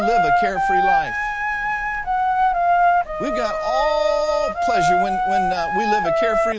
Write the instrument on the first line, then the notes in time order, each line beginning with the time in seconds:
flute
0.00 F5
0.54 G5
1.03 G#5
2.04 F#5
2.53 F5
3.05 D#5
4.54 F5
5.03 F#5
5.54 G#5
6.04 E5